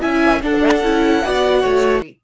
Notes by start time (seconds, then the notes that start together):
0.00 C#4 E4 E5 G#5
0.41 D4 A4 F#5
0.82 C#4 E4
1.24 B3 F#4 D5
1.61 A3 C#5